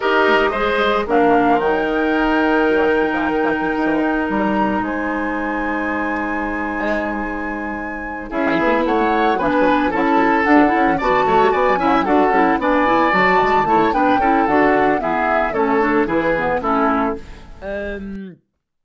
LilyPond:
<<
  \new Staff \with { instrumentName = "flute" } { \time 4/4 \tempo 4 = 112 dis''2 f''4 g''4~ | g''1 | ais''4 gis''2.~ | gis''2.~ gis''8 e''8~ |
e''8 fis''4 gis''4 a''4 fis''8~ | fis''8 a''4 gis''4 fis''4 gis''8~ | gis''8 a''4. g''4 fis''4 | e''4 cis''4 b'4 a'4 | }
  \new Staff \with { instrumentName = "oboe" } { \time 4/4 ais'4 c''4 ais'2~ | ais'1~ | ais'4 c''2.~ | c''2.~ c''8 gis'8~ |
gis'8 cis''4 b'4 a'4.~ | a'8 d''8 cis''8 d''8 e''8 a'4 d''8~ | d''4. cis''8 b'8 a'4. | gis'4 a'4 gis'4 e'4 | }
  \new Staff \with { instrumentName = "clarinet" } { \time 4/4 g'4 gis'4 d'4 dis'4~ | dis'1~ | dis'1~ | dis'2.~ dis'8 e'8~ |
e'4. d'4 e'4 d'8 | e'8 fis'4. e'8 fis'8 e'8 d'8 | e'8 fis'4 e'8 d'8 e'8 fis'4 | b4 cis'8 d'8 e'8 b8 cis'4 | }
  \new Staff \with { instrumentName = "bassoon" } { \time 4/4 dis'4 gis4 ais4 dis4~ | dis2. dis'4 | g4 gis2.~ | gis2.~ gis8 cis'8 |
b8 a4 b4 cis'4 d'8 | cis'8 b8 a8 b8 cis'8 d'8 cis'8 b8~ | b8 fis8 gis8 a8 b8 cis'8 d'4 | e'4 a4 e4 a4 | }
>>